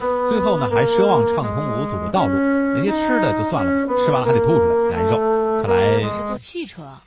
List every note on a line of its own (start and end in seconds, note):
0.00 0.69 B3
0.69 1.40 A#3
1.41 2.12 G#3
2.15 2.86 C#4
2.86 3.54 D#4
3.54 3.87 C#4
3.87 4.22 B3
4.23 4.93 A#3
4.93 5.64 A3
5.66 6.01 A#3
6.01 6.36 G#3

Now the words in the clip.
最后呢还奢望畅通无阻的道路。那些吃的就算了吧，吃完了还得吐出来，难受。看来是坐汽车。